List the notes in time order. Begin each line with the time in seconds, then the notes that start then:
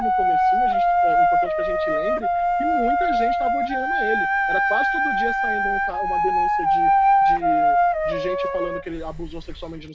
0.00 F#5
0.72 F5
1.45 D#5
2.21 F5
3.68 G5
5.91 G#5
6.64 G5
7.41 F5
7.93 D#5
8.11 C#5